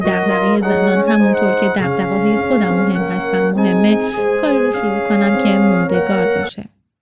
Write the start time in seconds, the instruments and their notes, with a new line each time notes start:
0.00 tuba F#3, trombone F#4, horn A#4, trumpet D#5
0.30 trombone F4
0.60 tuba G#3, trombone D#4, horn C#5, trumpet F#5
0.92 trombone C#4
1.06 trumpet G#5
1.18 trombone D#4, horn C5
1.34 trumpet F#5
1.76 tuba C#3, trombone C#4, horn G#4, trumpet F5
2.35 tuba C#4
2.67 tuba C4
2.94 tuba A#3, horn A#4, trumpet F#5
3.55 tuba C4, trombone D#4, horn G#4, trumpet G#5
4.12 tuba G#3, trombone G#4, horn C5
4.73 tuba C#4, horn C#5, trumpet F5
5.33 tuba C4
5.87 tuba A#3, trombone A#4, trumpet F#5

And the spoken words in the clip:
دغدغه زنان همونطور که دغدغه های خودم مهم هستن مهمه کاری رو شروع کنم که موندگار باشه.